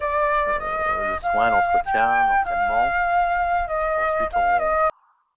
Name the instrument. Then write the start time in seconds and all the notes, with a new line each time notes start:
flute
0.00 D5
0.59 D#5
1.22 F5
1.85 G5
2.45 F5
3.67 D#5
4.32 F5
4.59 D#5